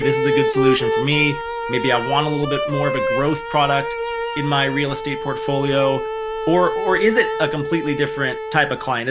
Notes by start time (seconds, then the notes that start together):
0.00 A4
0.53 G4
0.79 A4
1.10 A#4
2.43 D5
2.70 C5
3.23 A#4
4.87 A4